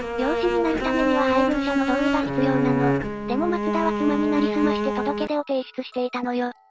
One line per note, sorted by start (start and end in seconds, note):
0.00 0.75 A#3
0.80 1.51 C4
1.51 2.26 C#4
2.26 3.00 C#3
3.02 5.27 G#3